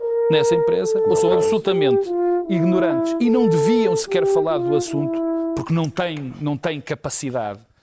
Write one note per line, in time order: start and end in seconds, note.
0.00 0.80 A#4
0.80 1.61 A4
1.64 2.05 G4
2.05 2.44 F4
2.44 3.23 E4
3.23 4.04 A4
4.07 4.47 G4
4.49 4.85 F4
4.85 5.66 E4